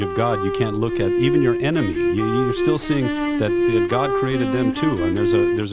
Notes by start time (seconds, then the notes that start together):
0.00 G4
0.87 F4
1.74 D#4
1.95 F4
2.18 G4
2.56 F4
2.82 D#4
3.00 D4
3.46 F4
3.89 G4
4.30 C4
4.74 D4
4.97 E4
5.16 F4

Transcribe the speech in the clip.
of God, you can't look at even your enemy. You, you're still seeing that, that God created them too, and there's a there's